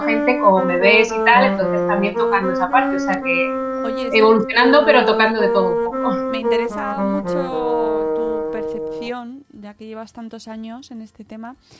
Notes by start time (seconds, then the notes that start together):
0.00 D4
0.55 C4
0.79 A#3
1.08 A3
1.33 G3
1.59 F3
2.13 A#3
2.40 C4
2.68 C#4
3.20 C4
4.59 A#3
4.79 A3
5.37 A#3
5.90 C4
6.42 A#3
6.68 G#3
6.96 G3
7.23 F3
7.49 D#3